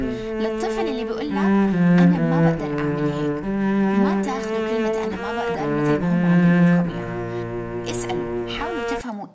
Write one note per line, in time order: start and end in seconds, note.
0.01 1.29 A3
1.30 1.71 G3
1.71 2.14 F3
2.17 2.57 E3
2.57 3.42 D3
3.42 4.25 G3
4.25 5.11 A3
5.15 5.58 A#3
5.58 6.00 D3
6.00 6.86 F3
6.87 8.58 A#2
8.58 9.00 A#3